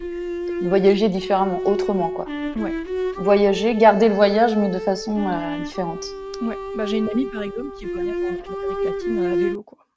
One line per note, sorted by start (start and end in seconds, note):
0.00 1.12 F4
1.16 2.26 F#4
2.26 2.55 D4
2.58 2.85 E4
2.85 3.13 F#4
3.13 3.42 G4
3.45 5.15 A4
5.15 5.72 D4
5.72 7.83 G4
7.83 8.40 F4
8.45 9.01 G4
9.01 9.55 F4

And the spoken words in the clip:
Voyager différemment, autrement, quoi. Ouais. Voyager, garder le voyage, mais de façon différente. Ouais. Bah, j'ai une amie, par exemple, qui voyage en Amérique latine à vélo, quoi.